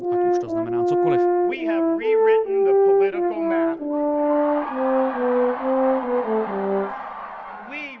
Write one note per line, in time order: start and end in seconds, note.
0.00 0.44 F4
0.46 0.65 E4
0.65 1.54 F4
1.56 2.01 E4
2.01 2.45 A4
2.45 3.12 G4
3.13 3.32 F4
3.32 3.77 E4
3.79 4.68 D4
4.68 5.12 C4
5.12 5.57 B3
5.57 6.02 C4
6.02 6.23 B3
6.23 6.45 A3
6.46 6.91 G3